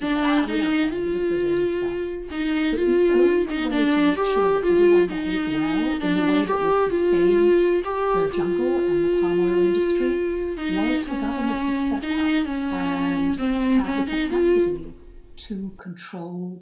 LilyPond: \new Staff \with { instrumentName = "viola" } { \time 4/4 \tempo 4 = 130 d'4 dis'4 f'2~ | f'4 dis'4 f'4. dis'8 | d'4 g'4 f'4 dis'4~ | dis'4 d'4 g'4 f'4~ |
f'4 g'4 f'2~ | f'2. dis'4 | cis'2 dis'4 cis'4~ | cis'4 c'4 cis'8 dis'8 f'4 | }